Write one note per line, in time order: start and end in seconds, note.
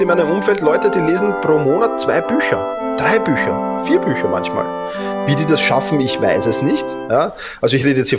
0.00 0.57 G3
0.00 0.55 D4
0.00 0.59 G5
0.07 0.58 B4
0.58 1.12 A3
0.58 1.11 C4
0.58 1.12 A4
0.58 1.66 F5
1.11 1.65 B3
1.11 1.66 D4
1.11 2.75 G4
1.65 2.19 C4
1.65 2.21 E4
1.65 3.84 E5
2.21 2.75 B3
2.21 2.75 D4
2.75 3.30 A3
2.75 4.93 C4
2.75 4.93 A4
3.34 3.82 G3
3.82 4.91 F3
3.82 6.02 D5
4.93 6.02 G3
4.93 6.02 B3
4.93 7.12 G4
6.03 7.13 C3
6.03 7.12 E4
6.03 7.12 C5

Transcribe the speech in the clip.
in meinem Umfeld Leute, die lesen pro Monat zwei Bücher, drei Bücher, vier Bücher manchmal. Wie die das schaffen, ich weiß es nicht. Ja? Also ich rede jetzt hier